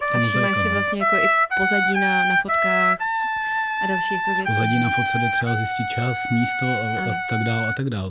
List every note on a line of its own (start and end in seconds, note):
0.00 0.99 D5
0.99 1.49 E5
1.50 1.94 F#5
1.94 2.43 G5
2.47 2.97 E5
2.99 4.44 A5
4.44 5.43 G5
5.45 7.81 F#5